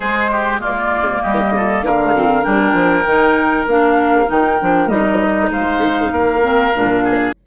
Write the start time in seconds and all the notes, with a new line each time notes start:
0.00 G#3 G#4 C5
0.31 G4
0.59 A#3 F4 D5
1.21 G3 G4 D#5
1.55 A4
1.83 D3 A#4 F5
2.14 C4
2.42 G3 D4 G5
2.73 F3
3.05 D#3 D#4
3.66 A#3 D4 F5
4.26 D#3 D#4 G5
4.61 F3 D4
4.88 G3 D#4 D#5
5.51 G#3 C5 F5
6.11 A#3 A#4
6.41 C4
6.74 A#2 D4
7.04 G#4